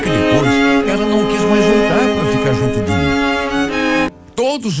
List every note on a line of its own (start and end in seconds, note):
0.00 0.44 C4
0.00 0.43 D#4
0.00 4.08 G#4
0.00 0.41 D#5
0.41 0.82 C#4
0.41 0.83 C#4
0.41 0.82 F5
0.82 2.87 G#3
0.82 2.86 C4
0.82 2.87 D#5
2.86 3.68 C#4
2.86 3.69 C#4
2.86 3.49 F5
3.50 3.70 F#5
3.68 4.08 C4
3.68 4.08 D#4
3.68 4.08 G#5